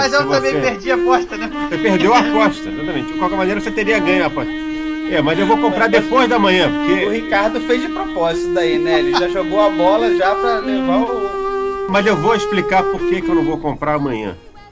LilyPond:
\new Staff \with { instrumentName = "viola" } { \time 4/4 \tempo 4 = 141 g'2 f'4 dis'8 d'8 | dis'4 d'4 dis'2~ | dis'4 d'4 dis'2~ | dis'8 d'4 dis'2 d'8~ |
d'8 dis'2. f'8~ | f'2 dis'4. f'8 | g'4 c'4 g'2 | gis'2 g'8 f'8 e'4 | }